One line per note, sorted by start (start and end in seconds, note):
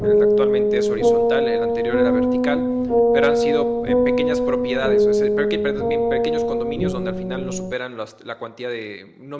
0.00 0.97 G#3
1.00 1.91 A#3
1.91 2.88 B3
2.89 3.85 A#3
3.87 4.82 B3
4.82 5.79 G#3
5.79 6.76 A#3
6.78 7.72 F#3